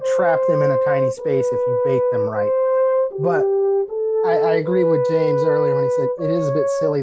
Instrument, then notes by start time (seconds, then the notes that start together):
horn
0.00 C5
1.17 B4
2.33 C5
3.10 G4
3.88 A4
4.64 B4
6.17 C#5